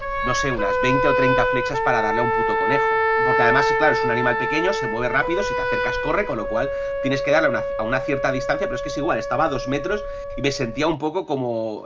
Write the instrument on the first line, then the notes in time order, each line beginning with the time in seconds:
oboe
0.00 C#5
0.57 B4
1.72 A4
5.20 B4
6.35 C#5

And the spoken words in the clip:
no sé, unas 20 o 30 flechas para darle a un puto conejo. Porque además, claro, es un animal pequeño, se mueve rápido, si te acercas corre, con lo cual tienes que darle a una, a una cierta distancia, pero es que es igual, estaba a dos metros y me sentía un poco como...